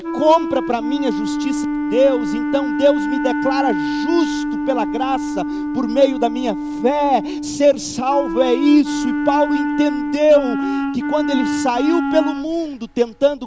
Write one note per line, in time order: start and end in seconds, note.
0.00 0.73 E4
0.76 8.07 D4
8.07 8.80 E4
8.81 10.27 D4
10.27 10.97 C#4
10.97 11.70 D4
11.72 12.45 C#4